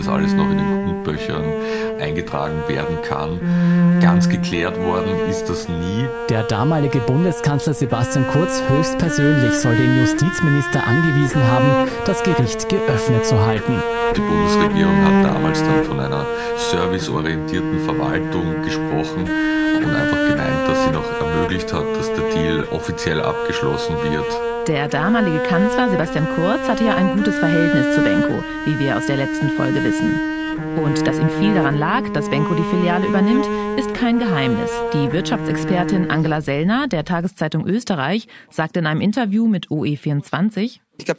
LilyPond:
\new Staff \with { instrumentName = "cello" } { \time 4/4 \tempo 4 = 53 g4 a4 ais4 f4 | a4 ais2 c'4 | d'8 dis'8 f'4 c'8 ais8 a4 | ais8 gis8 g8 dis8 ais4 dis4~ |
dis4 dis'8 d'8 c'8 ais8 a4 | ais2 b4 c'4 | d'4 dis'2 dis4 | gis2 ais4 dis4 | }